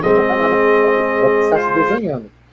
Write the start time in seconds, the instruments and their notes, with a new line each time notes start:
0.00 tuba G#3, trombone C4, horn G#4, trumpet D#5
1.54 trombone F4, trumpet C5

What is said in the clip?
é. contratar nada para o Paulista. É o que está se desenhando.